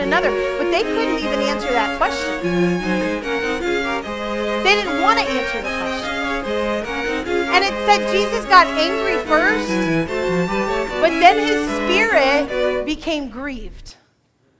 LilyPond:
<<
  \new Staff \with { instrumentName = "violin" } { \time 4/4 \tempo 4 = 149 cis''2 dis''2 | f''4 fis''4 gis''2 | fis''4 f''4 dis''2 | f''4 g''4 gis''8 g''8 f''4 |
dis''4 fis''4 f''4 dis''4~ | dis''4 e''2 fis''4 | gis''4 a''2~ a''8 gis''8 | fis''4 e''4 fis''4 d''4 | }
  \new Staff \with { instrumentName = "violin" } { \time 4/4 ais'2 gis'8 ais'8 c''4 | cis''2. c''4 | ais'4 gis'8 ais'8 c''2 | cis''2 dis''4. cis''8 |
c''4 ais'4 gis'8 ais'8 c''4~ | c''4 cis''2 b'4~ | b'4 c''4 b'8 cis''8 d''8 e''8 | a'4 b'4 cis''4 b'4 | }
  \new Staff \with { instrumentName = "viola" } { \time 4/4 fis'4. f'8 dis'4 gis'4~ | gis'4 cis'8 dis'8 f'4 dis'4 | cis'8 dis'8 f'8 g'8 gis'2~ | gis'4 ais'4 gis'2~ |
gis'4 cis'8 dis'8 f'8 g'8 gis'4~ | gis'2 a'4 dis'4 | e'4 fis'4 g'4 fis'8 e'8 | d'2 cis'4 fis'4 | }
  \new Staff \with { instrumentName = "cello" } { \time 4/4 fis8 gis8 ais4 c'4 gis4 | cis'4 ais4 f4 fis8 gis8 | ais8 c'8 cis'4 gis2 | cis'4 c'8 ais8 c'4 cis'4 |
gis4 ais8 c'8 cis'4 gis4~ | gis4 cis'4. b8 a8 gis8 | fis8 e8 a8 f8 g8 a8 b8 cis'8 | d'4 gis4 ais4 b4 | }
>>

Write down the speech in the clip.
another, but they couldn't even answer that question. They didn't want to answer the question. And it said Jesus got angry first, but then his spirit became grieved.